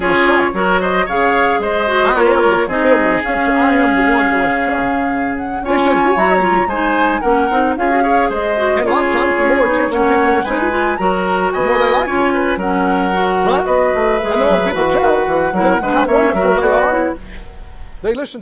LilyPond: <<
  \new Staff \with { instrumentName = "flute" } { \time 4/4 \tempo 4 = 112 cis''4. dis''8 f''4 dis''4 | cis''4 dis''4 f''2~ | f''2 fis''8 gis''4 ais''8~ | ais''8 gis''4 fis''4 f''4 dis''8~ |
dis''8 cis''2 fis''4 gis''8~ | gis''8 ais''4 gis''2 fis''8~ | fis''4. dis''4 e''4 fis''8~ | fis''2 e''4 d''8 cis''8 | }
  \new Staff \with { instrumentName = "oboe" } { \time 4/4 gis'4 ais'8 c''8 cis''4 c''4 | ais'4 gis'2.~ | gis'2~ gis'8 cis''4.~ | cis''8 c''4 ais'4 gis'8 cis''8 c''8~ |
c''8 gis'2 cis''4 b'8~ | b'8 ais'4 dis''4 cis''8 b'8 ais'8~ | ais'4. b'2~ b'8~ | b'4 ais'8 b'8 cis''8 ais'8 fis'4 | }
  \new Staff \with { instrumentName = "clarinet" } { \time 4/4 f'4 fis'4 gis'4. fis'8 | f'4 dis'4 cis'2~ | cis'2~ cis'8 f'4 fis'8 | f'8 dis'4 cis'8 dis'8 f'16 fis'16 gis'4 |
fis'8 f'4. dis'8 cis'4 dis'8 | f'8 fis'2 f'4 cis'8~ | cis'8 fis'2 gis'4 fis'8~ | fis'4 e'8 d'8 cis'8 fis'4 e'8 | }
  \new Staff \with { instrumentName = "bassoon" } { \time 4/4 cis'4 fis4 cis4 gis4 | ais4 c'4 cis'2 | cis2~ cis8 cis'4 fis8~ | fis8 gis4 ais8 c'8 cis'4 gis8~ |
gis8 cis4 cis'8 b8 ais4 gis8~ | gis8 fis4 b4 cis'4 fis8~ | fis4. b8 a8 gis8 fis8 e8 | dis8 e8 fis8 gis8 ais8 fis8 b4 | }
>>